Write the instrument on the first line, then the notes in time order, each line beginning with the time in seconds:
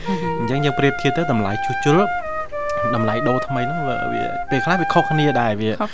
flute
0.04 A#4
0.51 F5
1.49 G5
1.97 F5
2.21 D#5
2.51 D5
2.96 D#5
3.46 F5
4.46 G5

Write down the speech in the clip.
អញ្ចឹងយើងប្រៀបធៀបទៅតម្លៃជួសជុលតម្លៃដូរថ្មីហ្នឹងវាពេលខ្លះវាខុសគ្នាដែរវា